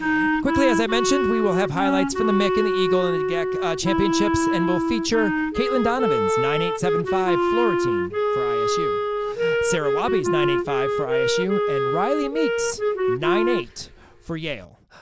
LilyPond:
\new Staff \with { instrumentName = "clarinet" } { \time 4/4 \tempo 4 = 141 dis'4 e'4 fis'2 | cis'4 fis'2.~ | fis'4 e'2. | dis'4 gis'4 a'2 |
gis'8 fis'8 f'2 gis'4~ | gis'2 ais'4 gis'8 fis'8 | f'4 gis'4 ais'4 gis'4~ | gis'4 ais'4 gis'8 fis'8 f'4 | }